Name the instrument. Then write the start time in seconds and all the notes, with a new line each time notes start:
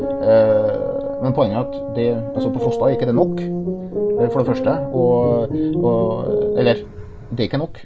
tuba
0.00 C#4
2.35 C4
2.58 A#3
3.13 F3
3.65 F#3
3.94 G#3
4.16 A#3
4.45 C4
4.71 C#4
4.94 F3
5.22 C#3
5.50 D#3
5.73 F3
5.99 F#3
6.26 G#3